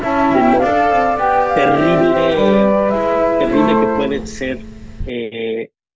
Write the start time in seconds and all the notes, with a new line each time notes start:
0.00 C#4 E4 E5 A5
0.34 G5
0.59 D4 A4 D5 F5
0.90 C4
1.17 B3 G4 G5
1.48 F5
1.76 C4 E5
2.05 C5
2.33 G3 B4 D5
2.89 G#3 E4 E5
3.51 A3 A4 C5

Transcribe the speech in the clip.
de lo terrible, terrible que puede ser eh,